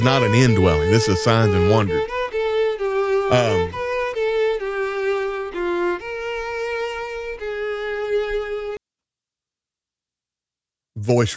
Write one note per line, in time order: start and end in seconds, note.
0.00 0.45 B4
0.46 1.38 A4
1.40 1.86 G#4
1.87 2.08 A4
2.08 2.31 B4
2.32 2.78 A4
2.78 3.46 G4
3.46 3.69 A4
3.72 4.14 B4
4.14 4.59 A4
4.59 5.52 G4
5.53 5.99 F4
5.99 7.37 A#4
7.39 8.77 G#4